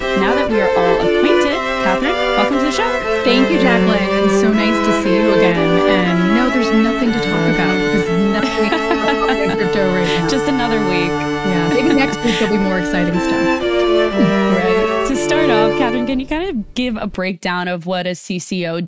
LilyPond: <<
  \new Staff \with { instrumentName = "violin" } { \time 4/4 \tempo 4 = 119 e''8 d''8 c''4 d''4 e''4 | f''4 e''2 d''4~ | d''4 e''4 c''4 d''4 | e''2 fis''2 |
e''2. fis''4~ | fis''1~ | fis''2 a''4 d''4 | e''2 d''2 | }
  \new Staff \with { instrumentName = "violin" } { \time 4/4 c''8 b'8 a'4. b'8 c''4 | d''4 c''2.~ | c''4 b'4 a'4 g'4 | e'4 a'2.~ |
a'1~ | a'1~ | a'2. d''4~ | d''4 cis''4 a'2 | }
  \new Staff \with { instrumentName = "viola" } { \time 4/4 g'4 a'8 g'8 f'4 g'4~ | g'2 a'2 | g'4 e'2 d'4 | cis'2 d'2 |
cis'2. d'4~ | d'1~ | d'2 e'4 f'4 | ais'4 a'8 g'8 f'2 | }
  \new Staff \with { instrumentName = "cello" } { \time 4/4 c'4 f'8 e'8 d'4 c'4 | b4 c'8 b8 a8 g8 fis4 | g4 gis4 a4 b4 | cis'4 a4 d8 e8 fis8 d8 |
a2. d4~ | d1~ | d4 d'4 c'4 ais8 a8 | g4 a4 d2 | }
>>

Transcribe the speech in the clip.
Now that we are all acquainted, Katherine, welcome to the show. Thank you, Jacquelyn. And so nice to see you again. And no, there's nothing to talk about because nothing in crypto right now. Just another week. Yeah. Maybe next week there'll be more exciting stuff. Right. To start off, Katherine, can you kind of give a breakdown of what a CCO